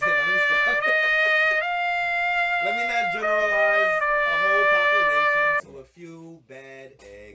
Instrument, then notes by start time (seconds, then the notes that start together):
trumpet
0.01 D5
0.81 D#5
1.61 F5
3.21 D#5
4.00 D5